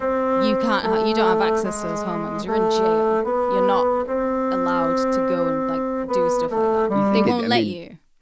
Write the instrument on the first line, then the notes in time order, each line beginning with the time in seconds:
bassoon
0.00 C4
0.83 A3
1.63 G#3
2.47 A3
3.24 B3
4.07 C4
6.07 B3
6.50 A3
6.88 G3